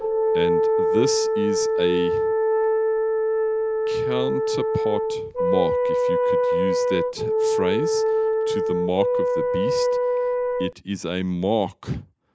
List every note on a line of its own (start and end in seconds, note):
0.00 5.34 A4
5.34 7.14 B4
7.16 8.94 A4
8.94 10.73 B4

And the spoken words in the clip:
And this is a counterpart mark, if you could use that phrase, to the mark of the beast. It is a mark